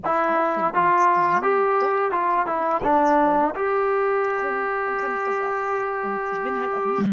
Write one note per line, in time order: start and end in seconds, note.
0.04 0.74 E4
0.74 1.42 F4
1.42 2.11 G4
2.11 2.46 F4
2.46 2.81 E4
2.83 3.54 D4
3.55 7.06 G4